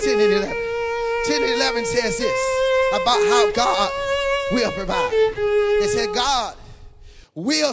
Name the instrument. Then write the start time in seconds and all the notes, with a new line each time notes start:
violin
0.00 G#4
0.47 A#4
2.19 C5
3.12 G#4
3.54 C#5
4.90 B4
5.10 A4
5.35 G#4